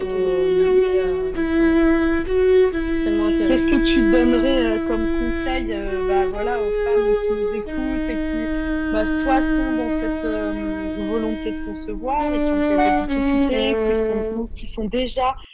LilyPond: \new Staff \with { instrumentName = "viola" } { \time 4/4 \tempo 4 = 133 fis'2. e'4~ | e'4 fis'4 e'2~ | e'1~ | e'4 fis'4 gis'2~ |
gis'4 dis'2.~ | dis'1~ | dis'2. d'4~ | d'4 cis'4 a2 | }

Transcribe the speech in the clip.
Euh, c'est tellement intéressant. Qu'est-ce que tu donnerais euh, comme conseil bah, voilà, aux femmes qui nous écoutent et qui bah, soit sont dans cette volonté de concevoir et qui ont peut-être des difficultés qui sont, ou qui sont déjà